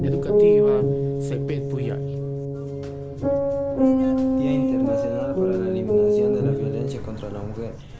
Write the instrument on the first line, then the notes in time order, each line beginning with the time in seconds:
tuba
0.00 C#3
0.28 G#3
0.80 C#3
3.22 C#4
3.77 C4
4.84 C#4
5.34 F#3
5.86 G#3
6.40 C#3